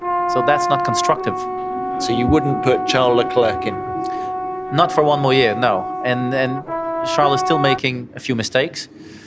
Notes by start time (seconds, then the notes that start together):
0.00 F4
1.15 F#4
6.67 E4
7.21 F#4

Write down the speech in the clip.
So that's not constructive. So you wouldn't put Charles Leclerc in? Not for one more year, no. And and Charles is still making a few mistakes.